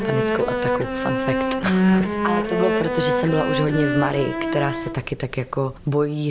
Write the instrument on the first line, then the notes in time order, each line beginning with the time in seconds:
cello
0.00 A3
0.40 B3
0.82 C4
1.62 F#3
2.04 G#3
2.45 A3
2.84 B3
3.27 C4
3.70 D4
4.11 E4